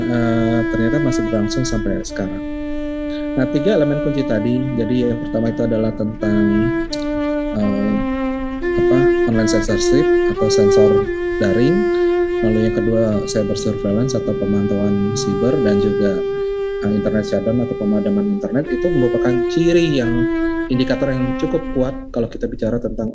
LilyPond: \new Staff \with { instrumentName = "viola" } { \time 4/4 \tempo 4 = 87 e'2. d'4~ | d'1~ | d'4 e'4 d'4 c'4~ | c'8 f'4 e'8 f'4 g'4 |
f'2. g'4~ | g'1~ | g'2. f'4~ | f'4 e'4 c'2 | }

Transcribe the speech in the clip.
uh, ternyata masih berlangsung sampai sekarang. Nah, tiga elemen kunci tadi. Jadi yang pertama itu adalah tentang uh, apa online censorship atau sensor daring Lalu yang kedua cyber surveillance atau pemantauan siber dan juga uh, internet shutdown atau pemadaman internet itu merupakan ciri yang indikator yang cukup kuat kalau kita bicara tentang